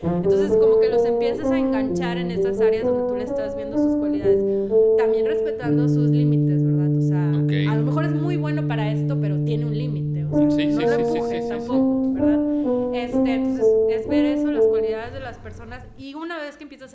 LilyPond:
\new Staff \with { instrumentName = "tuba" } { \time 4/4 \tempo 4 = 128 f8 g8 a4 ais4 c'4 | f4 g8 a8 b4 cis'4 | d'4 g4 a2 | d1~ |
d1~ | d2 d'4 ais4~ | ais4 c'4 d'4 b4 | c'4 a4 d'4 a4 | }